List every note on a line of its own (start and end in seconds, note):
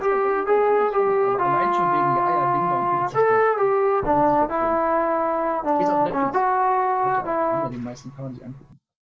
0.00 0.46 G4
0.46 0.92 G#4
0.92 1.38 G4
1.38 3.11 F4
3.14 3.57 A4
3.57 4.03 G4
4.05 4.49 D4
4.49 5.63 E4
5.63 6.10 D4
6.12 6.33 C#4
6.33 7.24 F#4
7.24 7.71 E4